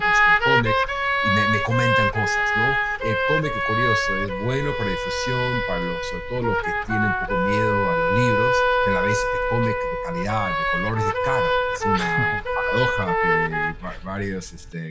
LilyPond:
\new Staff \with { instrumentName = "oboe" } { \time 4/4 \tempo 4 = 140 gis'4 ais'8 c''8 cis''2 | c''4 gis'2 c''4 | cis''2 b'2~ | b'2. ais'8 gis'8 |
fis'4 b'2.~ | b'1 | cis''4. a'8 b'4. a'8 | gis'4 b'4. a'4 gis'8 | }